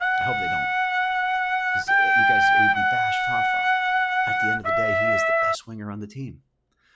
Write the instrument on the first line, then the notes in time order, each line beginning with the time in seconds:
trumpet
0.00 F#5
1.86 G5
2.74 F#5
4.64 E5